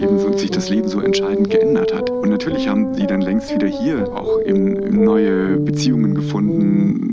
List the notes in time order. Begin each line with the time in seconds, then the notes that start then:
0.00 G3
0.50 F#3
1.01 G3
1.48 A3
1.98 B3
2.49 C4
3.00 C#4
3.48 D4
3.71 C#4
3.97 B3
4.24 A3
4.44 G3
4.96 A3
5.45 D3
6.45 E3